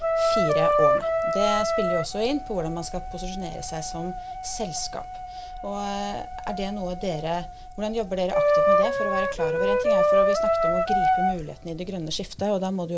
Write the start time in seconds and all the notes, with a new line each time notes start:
0.00 E5
0.48 D5
1.00 E5
2.03 F#5
8.31 D5
8.82 C#5
9.37 B4
9.83 D5
10.34 E5
10.85 F#5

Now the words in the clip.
fire årene. Det spiller jo også inn på hvordan man skal posisjonere seg som selskap. Og eh, er det noe dere, Hvordan jobber dere aktivt med det for å være klar over En ting er for å, Vi snakket om å gripe mulighetene i det grønne skiftet, og da må du